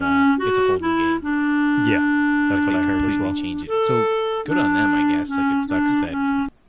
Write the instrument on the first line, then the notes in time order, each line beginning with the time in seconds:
clarinet
0.00 C#4
0.38 F#4
0.79 E4
1.22 D4
3.66 A4
4.45 D4
5.26 C#4
5.66 D4
6.08 C#4